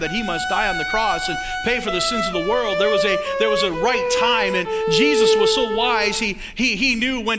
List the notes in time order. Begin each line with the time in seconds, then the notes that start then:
0.00 F#5
1.86 E5
2.32 D5
3.24 C#5
3.72 B4
4.64 A4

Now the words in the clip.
that he must die on the cross and pay for the sins of the world. There was a, there was a right time, and Jesus was so wise, he, he, he knew when